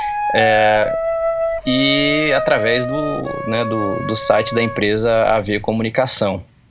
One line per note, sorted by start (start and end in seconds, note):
0.00 0.36 G#5
0.36 0.77 F#5
0.80 1.61 E5
1.63 3.24 D#5
3.24 4.86 C#5